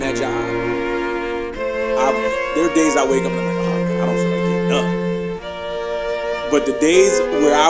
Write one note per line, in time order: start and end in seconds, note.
0.00 0.75 A#2
0.00 1.52 C#4
0.00 1.53 F4
0.00 1.52 A#4
0.76 1.53 A#3
1.52 2.31 A3
1.52 7.66 F4
1.52 2.68 C5
1.52 2.29 C5
2.29 3.08 A#3
2.29 3.06 C#5
2.70 3.85 A#4
3.06 5.36 F3
3.06 5.37 C5
3.87 5.41 A4
5.36 6.90 A#3
5.36 6.90 A#4
5.36 6.90 D5
6.90 7.66 B3
6.90 7.66 G#4
6.90 7.28 C5
7.31 7.66 D5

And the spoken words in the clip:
that job, I there are days I wake up and I'm like, oh man, I don't feel like getting up. But the days where I